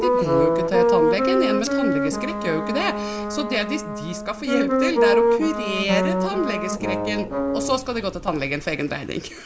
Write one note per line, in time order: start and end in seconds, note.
0.00 0.23 B3
0.23 0.70 E3
0.71 1.16 A#3
1.16 1.63 C4
1.65 2.11 C#4
2.11 4.44 G#3
4.44 4.67 C#4
4.67 4.90 C4
4.95 5.39 A#3
5.39 5.86 G#3
5.87 6.30 F#3
6.30 6.77 G#3
6.81 7.27 G#2
7.29 7.76 C#3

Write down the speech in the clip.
De går jo ikke til tannlegen. En med tannlegeskrekk gjør jo ikke det. Så det de, de skal få hjelp til, det er å kurere tannlegeskrekken. Og så skal de gå til tannlegen for egen regning.